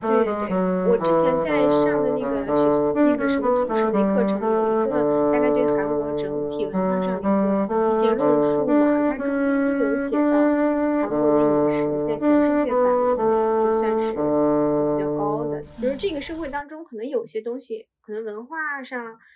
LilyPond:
\new Staff \with { instrumentName = "bassoon" } { \time 4/4 \tempo 4 = 123 a8 gis8 fis4 e4 d4~ | d8 cis8 d4 d'8 cis'8 b8 a8 | g4 a4 d2~ | d4.~ d16 fis4 g4 a16~ |
a8. d4 d'4 cis'4~ cis'16~ | cis'8. d'2 d4~ d16~ | d4 d'4 b4 a4~ | a4 d2. | }